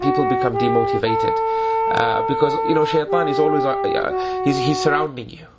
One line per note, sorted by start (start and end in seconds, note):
0.00 0.50 F#4
0.50 1.01 G4
1.03 3.05 A4
3.05 4.04 G4
4.04 5.06 F#4